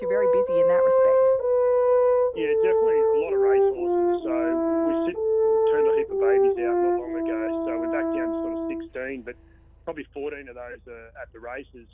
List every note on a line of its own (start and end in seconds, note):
0.00 0.46 B4
0.46 1.39 C5
1.39 2.33 B4
2.34 3.27 A4
3.27 3.74 G4
3.76 4.19 F4
4.19 5.13 E4
5.14 6.08 A4
6.09 6.55 G4
6.55 7.01 F4
7.02 8.89 E4